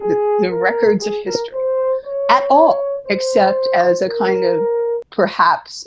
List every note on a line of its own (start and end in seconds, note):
0.00 0.48 G#4
0.48 0.99 A#4
1.00 1.25 G#4
1.26 1.51 A#4
1.52 2.02 C5
2.03 3.03 C#5
3.04 4.05 C5
4.05 5.02 A#4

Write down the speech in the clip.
the, the records of history at all, except as a kind of perhaps